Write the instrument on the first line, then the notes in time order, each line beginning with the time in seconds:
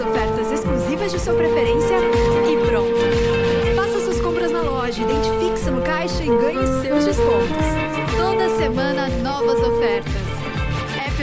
bassoon
0.00 A3
0.63 F3
1.25 A#3
4.97 A3
5.61 F3
6.25 A#3
6.52 C4
6.89 D4
7.15 A#3
7.48 D#4
8.11 A3
8.73 F3
9.38 A#3